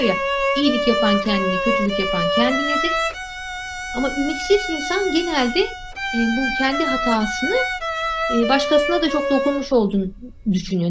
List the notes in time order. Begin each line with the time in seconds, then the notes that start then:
0.00 C#5
0.62 D5
1.25 C#5
1.88 D5
2.49 E5
3.13 F#5
5.95 G5
6.70 E5
7.20 F#5
7.80 E5
8.41 D5
9.07 C#5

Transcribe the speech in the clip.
ya, iyilik yapan kendine, kötülük yapan kendinedir. Ama ümitsiz insan genelde e, bu kendi hatasını e, başkasına da çok dokunmuş olduğunu düşünüyor.